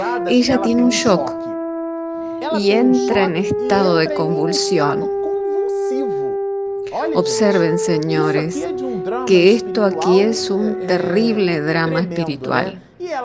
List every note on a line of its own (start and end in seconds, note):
0.00 0.37 F4
0.39 2.57 E4
2.57 3.30 G4
3.30 4.03 G#4
4.03 6.96 G4
6.99 8.06 A4
8.06 8.42 G4
8.42 12.08 F#4